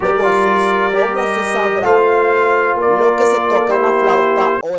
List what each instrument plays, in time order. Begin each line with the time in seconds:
0.00 tuba G3, trombone G4, horn A#4, trumpet D5
0.22 trombone F4
0.92 trombone G4
1.15 trumpet D#5
1.82 tuba A3, trombone F4, horn C5, trumpet F5
2.74 tuba A#3, horn A#4
2.80 trumpet D5
3.48 horn A4
3.68 trombone E4, horn G4, trumpet C5